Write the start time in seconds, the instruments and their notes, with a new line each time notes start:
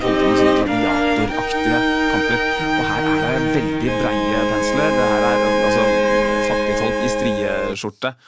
0.00 cello C4, viola D#4, violin G4 D#5
0.64 cello A#3, viola D4, violin A#4 F5
1.28 viola D#4, cello D#4, violin G5
2.59 cello D#3
3.86 cello G#3, violin C5 G#5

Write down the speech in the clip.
holde på med sånne gladiatoraktige kamper. Og her er det veldig breie pensler. Det her er altså, fattigfolk i strieskjorte